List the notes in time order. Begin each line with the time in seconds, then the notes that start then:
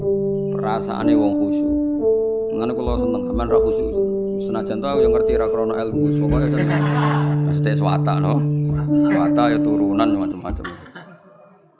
0.00 G3
1.02 D4
1.99 A3
2.95 B3
3.47 A3
3.92 G3
4.92 A3
5.92 D3
8.87 D4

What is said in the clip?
Perasaane wong khusyuk. Ngene kula seneng gampang ra khusyuk. Senajan to aku yang ngerti ra krana ilmu, pokoke seneng. Maksudnya swatak no. Watak ya turunan macam-macam